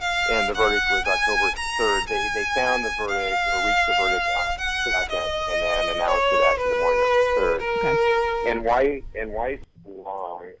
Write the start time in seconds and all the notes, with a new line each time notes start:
0.00 F5
0.54 F#5
1.04 G#5
1.56 A#5
2.06 G#5
3.07 F5
4.57 F#5
5.09 D#5
6.07 C#5
6.57 B4
7.59 A#4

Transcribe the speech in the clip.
and the verdict was October 3rd. They, they found the verdict or reached a verdict on the 2nd and then announced it actually the morning of the 3rd. Okay. And why, and why so long?